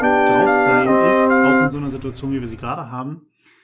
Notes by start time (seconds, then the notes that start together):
0.00 B3 D4 G4 G5
0.45 F5
0.83 C4 D#5
1.29 F5